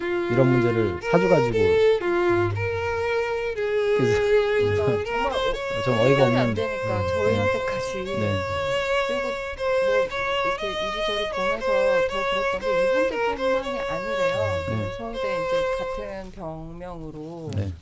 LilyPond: \new Staff \with { instrumentName = "violin" } { \time 4/4 \tempo 4 = 119 f'2 ais'4 a'4 | f'4 ais'2 gis'4~ | gis'2 ais'8 c''8 cis''4~ | cis''4 c''2. |
cis''2. c''4 | cis''4 dis''4. cis''8 c''4 | cis''4 c''4 ais'8 c''8 cis''4~ | cis''2 c''2 | }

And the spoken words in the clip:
이런 문제를 사주 가지고 음. 그래서 그러니까 정말 어, 좀 어이가 해결이 안 없는 되니까 음, 저희한테까지 네. 그리고 뭐 이렇게 이리저리 보면서 더 그랬던 게 이분들뿐만이 아니래요. 네. 그 서울대 이제 같은 병명으로 네.